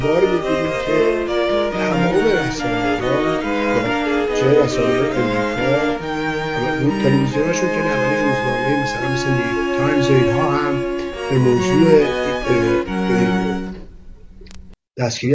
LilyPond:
<<
  \new Staff \with { instrumentName = "violin" } { \time 4/4 \tempo 4 = 140 dis''2. d''4 | dis''8 f''8 fis''4 f''4 dis''4 | f''2 dis''2 | f''2 g''2 |
ais''4 gis''2.~ | gis''1~ | gis''2 ais''2 | gis''2 fis''2 | }
  \new Staff \with { instrumentName = "violin" } { \time 4/4 ais'4 c''2 ais'4~ | ais'2~ ais'8 gis'8 fis'4 | b'4 ais'8 gis'4. g'4 | c''4 ais'2.~ |
ais'4 c''2.~ | c''4 cis''2.~ | cis''2~ cis''8 b'8 cis''8 ais'8 | dis''4 cis''8 b'8 ais'2 | }
  \new Staff \with { instrumentName = "viola" } { \time 4/4 g'2 f'2 | dis'2 d'4 dis'4~ | dis'4 d'4 dis'2~ | dis'4 d'4 dis'2~ |
dis'1~ | dis'4 f'2.~ | f'2 fis'2~ | fis'4 f'4 cis'2 | }
  \new Staff \with { instrumentName = "cello" } { \time 4/4 dis'8 d'8 c'8 ais8 a4 ais8 gis8 | fis8 f8 dis4 ais4 b8 ais8 | gis4 ais4 b4 c'8 ais8 | gis4 ais4 dis2 |
g4 gis2.~ | gis4 cis'2.~ | cis'2 ais8 gis8 fis4 | b4 cis'4 fis2 | }
>>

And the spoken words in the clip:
بار می‌بینیم که تمام رسانه ها حالا چه رسانه های امریکا حالا رو تلویزیون هاشون که نه ولی روزنامه مثلا مثل نیویورک تایمز و اینها هم به موضوع دستگیری